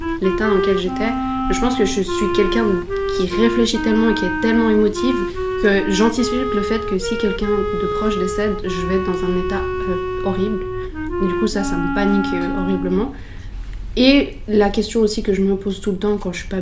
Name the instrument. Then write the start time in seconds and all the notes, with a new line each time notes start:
clarinet
0.00 E4
0.21 F4
0.41 G4
0.84 C4
2.04 F4
2.86 G4
3.27 F4
3.71 D#4
4.91 F4
5.32 F#4
5.72 D#4
6.15 G#4
6.98 A#4
7.39 G#4
8.63 F#4
10.90 D#4
11.09 F4
11.50 C#4